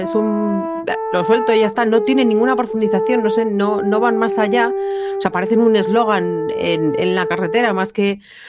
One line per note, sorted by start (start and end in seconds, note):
0.00 0.86 E4
0.87 1.75 A4
1.75 2.64 G#4
2.66 3.52 A4
3.52 5.29 G4
5.29 7.94 A4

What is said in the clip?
es un lo suelto y ya está, no tiene ninguna profundización, no sé, no, no van más allá, o sea, parecen un eslogan en, en la carretera más que,